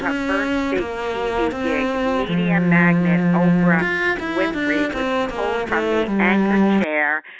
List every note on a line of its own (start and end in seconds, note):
0.00 0.76 C#4
0.78 1.51 A#3
1.51 2.27 C4
2.28 3.79 F3
3.79 4.17 F4
4.19 4.54 E4
4.54 4.92 D4
4.93 5.29 C4
5.29 5.67 A#3
5.69 6.07 A3
6.07 6.83 G3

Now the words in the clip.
her first big TV gig, media magnate Oprah Winfrey was pulled from the anchor chair